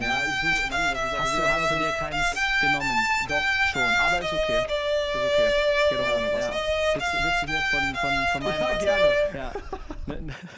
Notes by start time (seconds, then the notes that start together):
0.00 G5
0.71 F5
0.94 E5
2.11 F5
2.35 G5
2.79 A5
3.29 G5
3.73 F5
4.21 D#5
4.68 D5
6.51 D#5
6.99 F5
7.47 G5
7.94 F5
8.40 D#5
8.85 D5